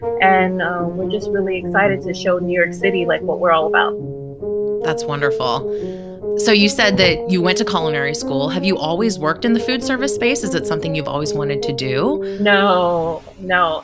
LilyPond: \new Staff \with { instrumentName = "tuba" } { \time 4/4 \tempo 4 = 150 ais8 gis8 fis4 f8 fis8 gis8 fis8 | f8 cis8 fis4 f4 ais4 | fis4 gis4 cis4 gis4 | ais4 a8 ais8 gis8 fis4 gis8~ |
gis8 cis'8 b8 ais4 gis4 ais8~ | ais8 c'4 cis'4 fis4 gis8 | ais8 c'8 gis8 ais8 c'8 gis8 cis'4 | gis4 ais8 gis8 g4 gis4 | }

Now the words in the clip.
and uh, we're just really excited to show new york city like what we're all about. That's wonderful so you said that you went to culinary school. Have you always worked in the food service space? Is it something you've always wanted to do? No, no.